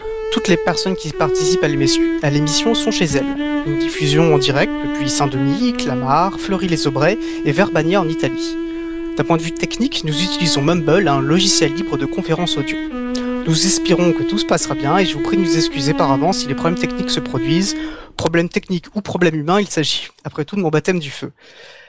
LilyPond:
\new Staff \with { instrumentName = "viola" } { \time 4/4 \tempo 4 = 107 a'2 fis'4 e'4 | d'4. cis'8 d'8 e'8 fis'4 | d'4. cis'8 b4 e'4~ | e'1~ |
e'2 d'4 e'4~ | e'2 dis'4 b4 | e'2 dis'4 e'4 | cis'4 b2 e'8 dis'8 | }